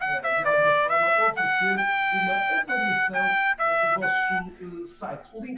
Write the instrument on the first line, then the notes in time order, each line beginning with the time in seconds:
trumpet
0.00 F#5
0.23 E5
0.44 D5
0.89 E5
1.35 F#5
1.77 G5
2.67 F#5
3.13 G5
3.58 E5
4.01 F#5